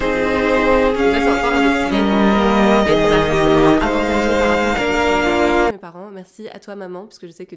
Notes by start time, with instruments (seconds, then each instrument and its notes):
0.00 cello C4, viola D#4, violin G#4 C5
0.94 cello C#4, viola C#4, violin F5
1.90 cello G3, violin A#4 D#5
2.36 viola A#3
2.86 cello D#3, viola D#4, violin G#4
3.31 violin G4
3.80 cello G#3, violin C5 F5
4.75 cello A#3, viola D4, violin A#4
5.23 violin F4